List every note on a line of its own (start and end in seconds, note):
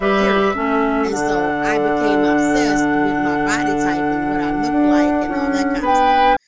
0.00 0.54 G3
0.00 0.54 G4
0.00 0.55 B4
0.00 1.09 E5
0.54 1.11 A3
0.54 1.09 C#4
0.54 5.81 A4
1.09 4.71 D3
1.09 6.37 D4
1.09 5.81 F#5
4.71 5.26 D4
5.28 5.80 C#4
5.80 6.36 B3
5.80 6.37 B4
5.80 6.37 G5